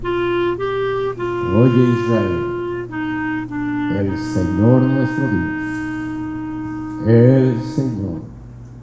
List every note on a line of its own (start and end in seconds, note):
0.02 0.57 F4
0.57 1.15 G4
1.16 2.88 F4
2.88 3.46 D#4
3.46 4.04 D4
4.04 8.21 D#4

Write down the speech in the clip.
Oye Israel, el Señor nuestro Dios, el Señor,